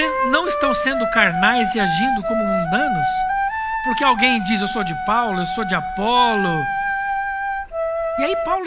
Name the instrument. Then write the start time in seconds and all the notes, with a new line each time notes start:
flute
0.00 C5
0.44 D5
0.90 E5
1.30 F#5
1.76 G5
2.22 E5
2.64 F#5
3.28 G5
3.49 A5
4.15 G5
4.37 F#5
6.14 G5
7.70 E5